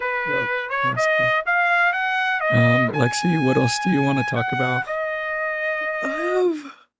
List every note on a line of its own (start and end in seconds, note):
0.00 0.69 B4
0.69 0.93 C#5
0.96 1.44 D#5
1.46 1.92 F5
1.92 2.40 F#5
2.40 2.88 D#5
2.93 4.35 G#5
4.35 4.84 F#5
4.86 6.42 D#5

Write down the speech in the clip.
Yep, absolutely. Um, Lexy, what else do you want to talk about? I have